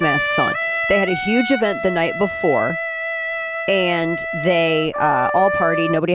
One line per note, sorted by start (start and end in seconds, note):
0.00 0.54 D5
0.54 1.07 E5
1.07 1.62 F#5
1.62 4.90 E5
4.93 5.99 D5